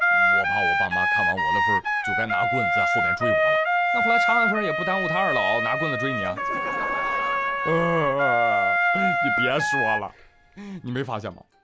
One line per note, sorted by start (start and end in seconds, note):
0.00 0.43 F5
0.43 0.89 G5
0.89 1.35 G#5
1.36 1.81 A#5
1.83 2.03 G#5
2.03 2.26 F#5
2.29 3.19 F5
3.20 3.65 D#5
3.65 4.54 F5
4.54 6.36 D#5
6.36 8.18 C#5
8.18 9.54 F5
9.57 10.03 G#5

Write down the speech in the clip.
我怕我爸妈看完我的分就该拿棍子在后面追我了。那后来查完分也不耽误他二老拿棍子追你啊。呃，你别说了，你没发现吗？